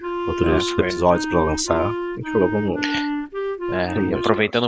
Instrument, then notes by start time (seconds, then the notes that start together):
clarinet
0.00 F4
1.07 D#4
1.63 F4
2.20 D#4
2.71 D4
3.32 G4
3.58 F4
3.84 D#4
4.11 F4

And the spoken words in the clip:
outros é, episódios pra lançar. A gente falou, vamos, é, e aproveitando